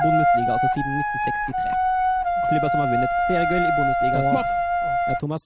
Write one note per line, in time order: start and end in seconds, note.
0.00 0.37 F5
0.37 0.74 F#5
0.75 1.49 G#5
1.51 2.23 F#5
2.23 5.20 F5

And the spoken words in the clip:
Bundesliga, altså siden 1963. Klubber som har vunnet seriegull i Bundesliga. Matt. Ja, Thomas,